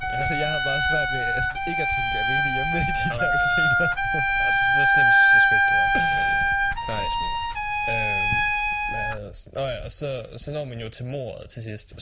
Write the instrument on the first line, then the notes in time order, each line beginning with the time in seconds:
oboe
0.00 F#5
1.54 G5
3.17 F5
3.95 G5
6.75 A#5
7.55 G#5